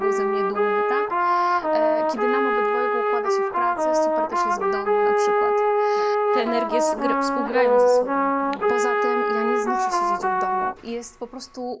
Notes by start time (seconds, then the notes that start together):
0.00 G4
0.55 G#4
1.09 F4
1.62 D#4
2.16 G#4
3.24 G4
3.53 F4
3.76 D#4
4.31 F4
4.60 G4
4.85 G#4
6.45 E4
6.70 D#4
6.98 C#4
7.52 B3
8.05 C#4
8.61 G#4
9.66 F#4
9.92 F4
10.22 F#4